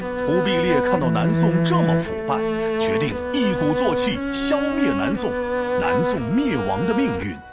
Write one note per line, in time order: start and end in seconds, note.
0.00 1.01 B3
1.01 2.04 E3
2.05 3.08 A3
3.11 4.14 B3
4.14 5.15 C#4
5.15 6.17 B3
6.17 7.20 A#3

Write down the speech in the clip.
忽必烈看到南宋这么腐败，决定一鼓作气消灭南宋。南宋灭亡的命运